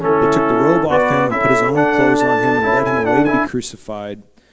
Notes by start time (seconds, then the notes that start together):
0.00 A3 C#4 E4 A4
0.89 B3 F#4 B4 D5
1.30 C#4 E4 A4 E5
1.72 D4 F#5
2.19 A5
2.62 C#4 E4
2.84 G#5
3.04 D4 F#5
3.24 E4 G#5